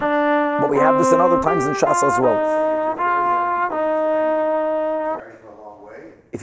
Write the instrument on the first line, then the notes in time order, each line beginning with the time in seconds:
trombone
0.00 D4
0.76 C4
1.45 G4
1.86 F4
2.22 D#4
2.97 F4
3.70 D#4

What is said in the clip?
But we have this in other times in Shas as well. if there's very heavy things that I need to carry for a long way, if